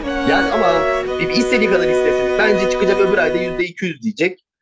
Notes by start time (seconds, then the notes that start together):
0.00 A#3 C#4 C#5
0.06 F#5
0.52 F#4 E5
1.06 B3 B4 D#5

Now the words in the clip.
Yani aman bir istediği kadar istesin. Bence çıkacak öbür ayda yüzde 200 diyecek.